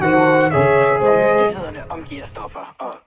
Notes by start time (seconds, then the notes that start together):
0.00 D#3 F#4 C5 F#5
0.50 C#3 G#4 C#5 E5
0.99 G#3 C5 D#5